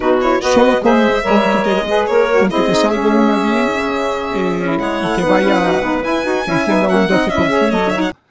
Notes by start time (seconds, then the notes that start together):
0.00 B2 D#4 F#4 B4
0.21 E4 C#5
0.41 B3 F#4 B4 D#5
0.80 G#3 G#4 C5 E5
1.23 G3 A#4 C#5
1.64 G#3 D#5
1.87 G#4 B4
2.06 A#3 A#4 C#5
2.31 F#4
2.48 C4 E4 G#4 D#5
2.69 D#4
2.90 C#4 E5
3.76 C#3
4.58 C#4 E4
4.78 G#3 C#5 F#5
5.02 A3
5.19 B3 D#4 B4
5.39 C#4 E4
5.62 D#4 F#4
5.82 B3 D#4
6.02 E4 G#5
6.23 D#4 F#4
6.46 C#4 E4 E5
6.65 B3 D#4
6.87 A#3 C#4 F#5
7.09 C4 D#4 D#5
7.28 C#4 E4 E5
7.48 G#4 C#5
7.70 F#3 A4 D#5
7.90 D#4 E5
8.01 F#5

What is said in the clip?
solo con, que, te, con que te salga una bien y que vaya creciendo a un 12%,